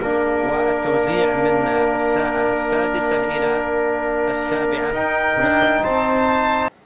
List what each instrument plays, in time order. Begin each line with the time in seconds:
0.00 double bass A#3, trombone D4, trumpet A#4, violin F5
4.92 double bass D#4, trombone D#4, violin G5
5.39 double bass D4
5.83 double bass C4, trumpet C5, violin A5